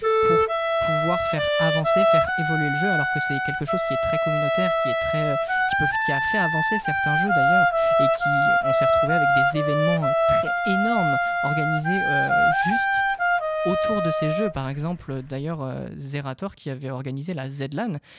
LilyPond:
\new Staff \with { instrumentName = "clarinet" } { \time 4/4 \tempo 4 = 132 a'4 e''2 d''4 | e''4 fis''2. | e''1 | fis''8 g''8 a''2 g''4 |
f''4 e''4 f''4 e''4 | f''4 d''4 e''4 f''4~ | f''2 g''4 f''8 g''16 gis''16 | g''4 f''8 dis''2~ dis''8 | }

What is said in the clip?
pour pouvoir faire avancer, faire évoluer le jeu, alors que c'est quelque chose qui est très communautaire, qui est très, euh, qui peut, qui a fait avancer certains jeux d'ailleurs, et qui, on s'est retrouvé avec des événements très énormes organisés euh, juste autour de ces jeux. Par exemple, d'ailleurs, euh, Zerator qui avait organisé la ZLAN,